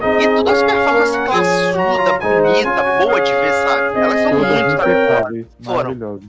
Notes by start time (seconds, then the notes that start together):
0.00 C4 D#4 G#4 D#5
0.47 C#4 F5
0.87 A#3 A#4
1.12 F#5
1.31 F3 G#4 C#5 G#5
1.73 F#3 F#4 A#5
1.97 F4
2.20 G#3 D#4 C5 G#5
2.43 F#5
2.63 C#4 F4 C#5 G#5
2.85 F#4
3.07 G#4 F5
3.94 C4 D#5
4.38 C#4 C#5 F5
4.81 C4 A#4 G5
5.05 A#3